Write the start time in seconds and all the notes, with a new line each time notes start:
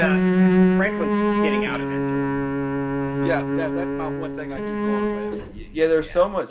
0.00 F#3
0.83 G#3
1.65 C#3
4.56 G#3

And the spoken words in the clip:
uh, Franklin's getting out eventually. Yeah, yeah, that's my one thing I keep going with. Yeah, there's so much